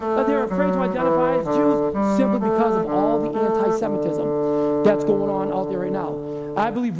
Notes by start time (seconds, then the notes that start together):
0.00 A3
0.49 F#3
0.96 E3
1.44 D3
1.93 G3
2.39 A3
2.85 D3
3.32 A3
3.79 D3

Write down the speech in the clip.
They're afraid to identify as Jews simply because of all the anti Semitism that's going on out there right now. I believe